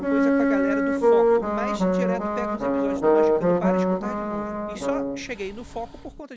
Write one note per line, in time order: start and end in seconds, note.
0.00 1.00 C#4
1.00 1.40 A#3
1.41 1.78 G#3
1.78 2.18 F#3
2.18 2.58 G#3
2.59 2.99 C#3
3.01 3.40 D#3
3.40 3.60 F3
3.61 4.00 F#3
4.00 4.79 G#3
4.79 5.19 C#3